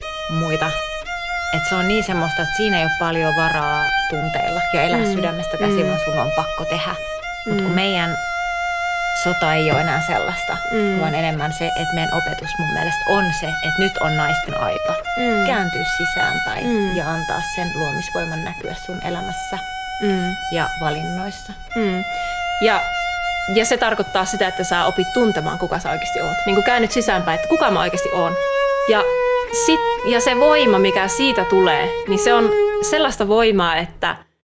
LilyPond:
\new Staff \with { instrumentName = "violin" } { \time 4/4 \tempo 4 = 58 dis''4 f''4 g''4 gis''8 g''8 | f''4 dis''2 f''4~ | f''2. fis''4 | gis''4 fis''8 f''8 dis''8 f''8 fis''4 |
gis''2 fis''2~ | fis''4 f''2 fis''4~ | fis''4 f''4 dis''4 cis''4 | b'8 ais'8 b'4 ais'4 gis'4 | }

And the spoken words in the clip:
muita. Että se on niin semmoista, että siinä ei ole paljon varaa tunteilla ja elää mm. sydämestä käsin, mm. vaan sun on pakko tehdä. Mutta kun Mm. meidän sota ei ole enää sellaista, Mm. vaan enemmän se, että meidän opetus mun mielestä on se, että nyt on naisten aika mm. kääntyä sisäänpäin Mm. ja antaa sen luomisvoiman näkyä sun elämässä Mm. ja valinnoissa. Mm. Ja, ja se tarkoittaa sitä, että sä opit tuntemaan, kuka sä oikeasti oot. Niin kuin käännyt sisäänpäin, että kuka mä oikeasti oon. Ja, sit, ja se voima, mikä siitä tulee, niin se on sellaista voimaa, että